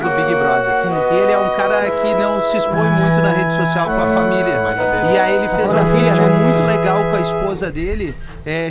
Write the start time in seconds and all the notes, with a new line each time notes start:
0.00 A#3 F#4 C#5 F#5
0.91 B3 B4 D#5
1.81 G#3 E4 E5
2.71 E3 G#5
3.85 A3 C#5 F#5
4.75 B3 D#4 B4
5.69 E3 G#4 E5